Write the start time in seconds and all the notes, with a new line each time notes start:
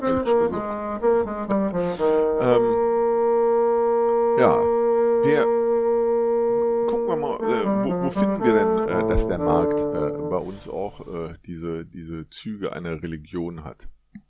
0.00 C4
0.24 A#3
0.51 G#3
1.01 A#3
1.24 G#3
1.47 G3
1.71 F3
1.97 D#3
2.49 A#3
7.39 A3
7.63 G3
7.86 F3
8.14 G3
8.38 A3
8.88 A2
9.36 D3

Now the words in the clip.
Also, also. ähm, ja, wir gucken wir mal, äh, wo, wo finden wir denn, äh, dass der Markt äh, bei uns auch äh, diese, diese Züge einer Religion hat?